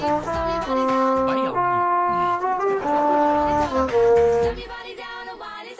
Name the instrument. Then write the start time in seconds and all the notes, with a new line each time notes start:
trombone
0.00 D4
0.25 E4
0.66 C4
1.54 F4
2.41 F#4
2.59 G4
2.83 D4
3.69 C4
3.89 A#3